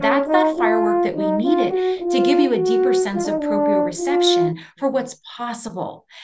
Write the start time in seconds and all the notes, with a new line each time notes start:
0.00 C#4
0.26 D#4
0.56 F4
1.15 D#4
1.43 F4
1.69 F#4
2.00 F4
2.52 F#4
3.13 F4
3.25 D#4
3.38 D4
3.97 F4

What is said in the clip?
That's that firework that we needed to give you a deeper sense of proprioception for what's possible.